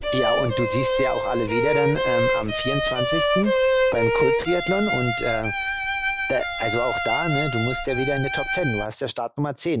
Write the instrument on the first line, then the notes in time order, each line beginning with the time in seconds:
violin
0.02 D5
0.49 C5
1.47 A#4
1.94 C5
2.48 D#5
2.94 D5
3.44 C5
3.93 A#4
4.44 F5
5.43 G5
6.39 F5
7.87 G5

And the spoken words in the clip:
Ja, und du siehst ja auch alle wieder dann ähm, am 24. beim Kult-Triathlon und äh, da, also auch da, ne, du musst ja wieder in der Top 10. Du hast ja Startnummer 10.